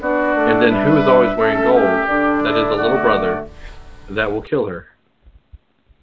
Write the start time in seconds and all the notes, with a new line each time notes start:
0.00 B3 D4 F#4 D5
0.34 A3
0.68 G3 B4 E5
1.35 A3 C#4 A4
1.75 G4
2.06 D3 D4 D5
2.43 E4
2.77 A3 F#4